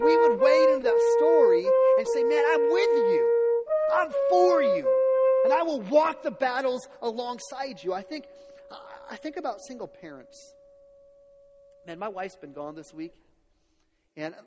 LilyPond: \new Staff \with { instrumentName = "horn" } { \time 4/4 \tempo 4 = 147 ais'4 c''4 ais'2 | c''4 ais'2.~ | ais'4 dis''4 cis''4.~ cis''16 c''16~ | c''4.~ c''16 cis''2~ cis''16~ |
cis''1~ | cis''1~ | cis''1~ | cis''1 | }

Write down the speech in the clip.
we would wade into that story and say, Man, I'm with you. I'm for you. And I will walk the battles alongside you. I think, I think about single parents. Man, my wife's been gone this week. And